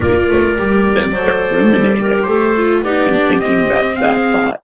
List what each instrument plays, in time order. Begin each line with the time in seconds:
0.00 double bass A#3, viola F4, clarinet A#4, trumpet D5
0.29 double bass A3
0.57 double bass G3, viola G4
1.12 double bass F#3, viola A4, clarinet C5
1.69 double bass G3
1.99 viola G4, clarinet A#4
2.22 double bass A3, clarinet A4, trumpet C5
2.56 viola F4
2.82 double bass B3, viola D#4, clarinet G4, trumpet D5
3.11 viola D4
3.39 double bass C4, viola C4, trumpet D#5
3.95 clarinet G#4, trumpet F5